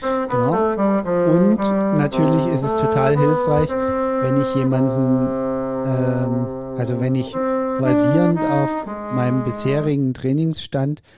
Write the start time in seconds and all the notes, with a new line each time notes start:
0.02 C4
0.28 B3
0.51 A3
0.76 G3
1.04 F3
1.56 G3
2.10 C3
2.61 A3
3.14 B3
3.68 C4
4.69 C3
7.32 C4
7.83 D4
8.34 D#4
8.85 G#3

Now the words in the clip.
Genau. Und natürlich ist es total hilfreich, wenn ich jemanden, ähm, also wenn ich basierend auf meinem bisherigen Trainingsstand